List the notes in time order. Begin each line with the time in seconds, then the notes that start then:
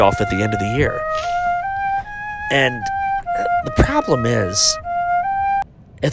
0.00 F5
0.82 D#5
1.21 F5
1.62 G5
2.04 G#5
2.81 G5
3.25 F5
3.62 D#5
4.83 F5
5.22 G5